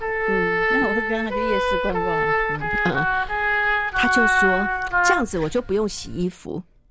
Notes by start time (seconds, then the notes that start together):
0.00 A4
1.30 B4
1.93 A4
2.59 G#4
2.93 F#4
3.28 G#4
3.92 F#4
4.91 F4